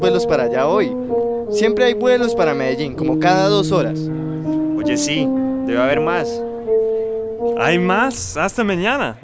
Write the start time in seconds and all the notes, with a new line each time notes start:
0.00 A#3
0.71 B3
1.08 A#3
1.45 G#3
2.18 A#3
2.96 D#3
4.44 D#4
4.81 D4
5.14 C4
5.92 A#3
6.65 A3
7.38 A#3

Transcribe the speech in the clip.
vuelos para allá hoy. Siempre hay vuelos para Medellín, como cada dos horas. Oye, sí, debe haber más. Hay más hasta mañana.